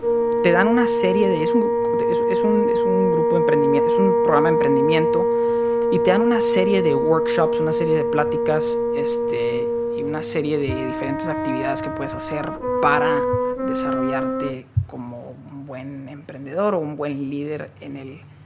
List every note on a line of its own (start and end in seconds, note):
0.00 10.65 A#3
10.66 12.59 D#4
12.59 13.55 B3
13.55 14.52 C4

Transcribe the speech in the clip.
te dan una serie de, es un, es, un, es un grupo de emprendimiento, es un programa de emprendimiento, y te dan una serie de workshops, una serie de pláticas, este, y una serie de diferentes actividades que puedes hacer para desarrollarte como un buen emprendedor o un buen líder en el